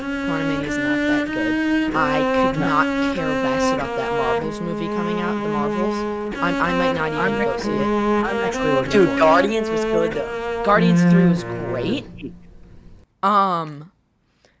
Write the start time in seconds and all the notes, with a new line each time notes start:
0.00 C#4
0.66 D4
1.26 D#4
1.94 C4
2.54 C#4
3.16 C4
3.81 A#3
4.42 G#3
6.35 C#4
6.65 C4
6.95 A#3
7.62 G#3
8.25 A#3
8.53 C4
8.86 C#4
9.48 A3
10.13 A#3
10.75 F3
11.36 A#2